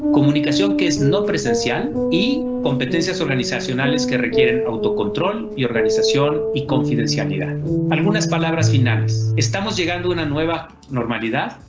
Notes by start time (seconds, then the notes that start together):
0.00 D4
0.96 G#3
1.45 A#3
1.93 B3
2.87 F#3
3.82 B3
4.32 A3
4.75 G#3
5.73 A3
6.66 D3
7.65 E3
8.58 A2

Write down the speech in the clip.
Comunicación que es no presencial y competencias organizacionales que requieren autocontrol y organización y confidencialidad. Algunas palabras finales. ¿Estamos llegando a una nueva normalidad?